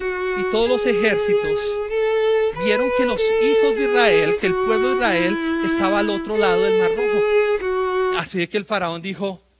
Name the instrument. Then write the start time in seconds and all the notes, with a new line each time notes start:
violin
0.00 F#4
0.64 G#4
1.89 A4
2.55 B4
3.16 A4
3.76 G#4
4.42 F#4
5.04 E4
6.34 A4
6.96 G#4
7.60 F#4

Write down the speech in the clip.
y todos los ejércitos vieron que los hijos de Israel, que el pueblo de Israel estaba al otro lado del Mar Rojo. Así que el faraón dijo,